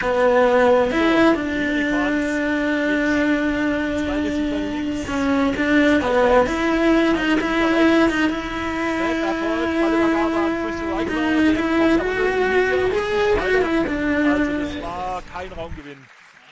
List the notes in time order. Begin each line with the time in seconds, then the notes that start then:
0.01 B3
0.91 E4
1.34 D4
5.07 C#4
5.56 D4
6.01 B3
6.46 E4
7.15 D#4
7.41 E4
8.09 D#4
8.29 E4
11.08 D#4
11.55 E4
11.98 F#4
12.91 G#4
13.39 F#4
13.62 E4
13.86 D4